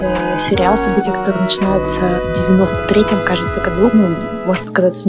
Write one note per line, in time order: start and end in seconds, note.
0.00 0.52 G#3
0.00 0.51 D#4
0.00 0.51 B4
0.00 0.52 G#5
0.51 1.03 A#3
0.51 1.03 C#4
0.51 1.03 C#5
0.51 1.28 F#5
1.03 1.54 F#3
1.03 2.59 F#4
1.03 1.56 A#4
1.28 1.54 E5
1.54 2.55 B3
1.54 4.64 B4
1.54 2.56 D#5
2.55 4.62 E3
2.55 4.64 G#4
2.55 4.63 E5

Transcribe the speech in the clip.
э, сериал, события, который начинается в 93-м, кажется, году, ну, может показаться